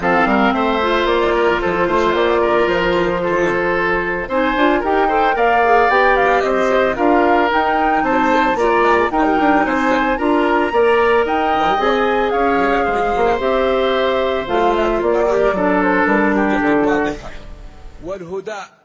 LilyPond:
<<
  \new Staff \with { instrumentName = "flute" } { \time 4/4 \tempo 4 = 112 f''4 e''4 d''4 c''4 | d''4 c''2. | gis''4 g''4 f''4 g''8 f''8 | dis''4 f''4 g''4 a''4 |
ais''4 g''4 gis''4 ais''4~ | ais''4 g''4 gis''4 f''4~ | f''4 e''2 f''8 e''8 | d''4. c''8 ais'4 a'4 | }
  \new Staff \with { instrumentName = "oboe" } { \time 4/4 a'8 ais'8 c''4. ais'8 a'8 c''8~ | c''8 ais'4. a'2 | c''4 ais'8 c''8 d''2 | c''4 ais'2 c''4 |
d''4 ais'4 c''4 ais'4 | d''4 dis''2 cis''4 | c''1~ | c''8 ais'8 a'4. g'4 fis'8 | }
  \new Staff \with { instrumentName = "clarinet" } { \time 4/4 c'4. f'2~ f'8~ | f'1 | dis'8 f'8 g'8 a'8 ais'8 gis'8 g'4~ | g'4 f'4 dis'2 |
f'4 dis'2 f'4 | ais'2 gis'2~ | gis'4 g'2 f'4~ | f'8 g'8 d'2. | }
  \new Staff \with { instrumentName = "bassoon" } { \time 4/4 f8 g8 a4 ais4 f8 a8 | ais4 f2. | c'8 d'8 dis'4 ais4 b4 | c'4 d'4 dis'4 c'4 |
ais4 dis'8 d'8 c'4 d'4 | ais4 dis'4 c'4 cis'4 | gis8 ais8 c'2 a4 | ais4 fis4 g4 d4 | }
>>